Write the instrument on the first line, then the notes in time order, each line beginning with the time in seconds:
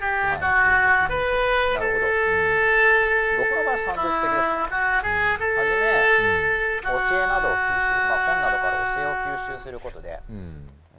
oboe
0.00 G4
0.41 F#4
1.09 B4
1.79 A4
3.95 E4
4.70 F#4
5.02 G#4
5.39 A4
6.83 F#4